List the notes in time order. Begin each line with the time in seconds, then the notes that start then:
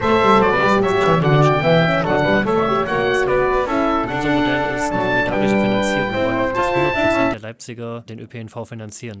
0.00 A3 A4 C5 E5
0.21 G3
0.39 F#3 D5
0.50 B4
0.59 G3 G4
0.82 F#3 C#5 E5
1.05 E3
1.21 D3 F#4 D5 F#5
1.43 G5
1.61 E3 B3 E5
1.85 C#4
2.03 F#3 D4 A4 F#5
2.23 G3 B4
2.44 A3 A4 C#5 E5
2.67 G4
2.86 A#3 F#4 F#5
3.26 B3 B4 D5
3.65 C#4 E4 A4 E5
4.07 D4 F#5
4.90 F#3 A5
5.30 G3 B4 G5
6.11 C4 E4 C5
6.53 F4 A5
6.73 E4
6.93 D4 E4 E5
7.12 C#4